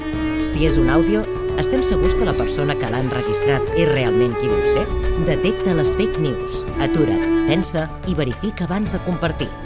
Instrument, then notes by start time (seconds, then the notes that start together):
viola
0.00 D#4
0.62 E4
1.23 F#4
3.06 G#4
3.68 A4
3.99 F#4
4.31 G#4
4.86 F#4
6.75 E4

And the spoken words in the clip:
Si és un àudio, estem segurs que la persona que l'ha enregistrat és realment qui diu ser? Detecta les fake news. Atura't, pensa i verifica abans de compartir.